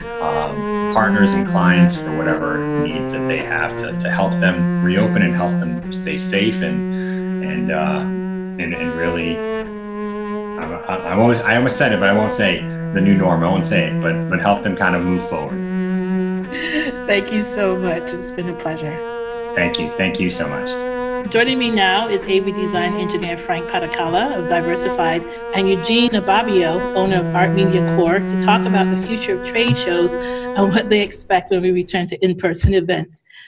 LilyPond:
\new Staff \with { instrumentName = "cello" } { \time 4/4 \tempo 4 = 62 ais8 gis8 g8 f8 dis8 d8 c8 ais,8 | f2 fis2~ | fis4 b8 a8 gis4 ais4 | b4 e2 ais4 |
fis4 b2 ais4~ | ais4 b4 ais4 gis4 | ais4 b4 ais4 b4 | e4 fis4 b2 | }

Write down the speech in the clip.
um, partners and clients for whatever needs that they have to, to help them reopen and help them stay safe and and uh, and, and really I, I, always, I almost said it, but I won't say the new norm. I won't say it, but but help them kind of move forward. Thank you so much. It's been a pleasure. Thank you. Thank you so much. Joining me now is AV design engineer Frank Padikkala of Diversified and Eugene Ababio, owner of Art Media Corp, to talk about the future of trade shows and what they expect when we return to in person events.